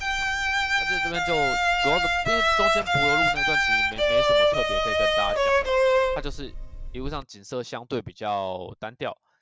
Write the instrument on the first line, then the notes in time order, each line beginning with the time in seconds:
violin
0.00 G5
1.14 F5
2.25 E5
2.86 F5
3.35 G5
3.98 D5
4.53 D#5
5.35 C#5
5.65 C5